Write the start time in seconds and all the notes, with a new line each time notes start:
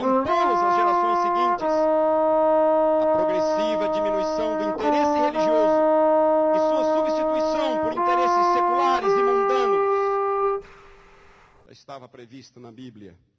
0.00 C4
0.27 F4
1.60 D#4
4.82 D4
5.33 D#4
7.95 F4
9.02 G4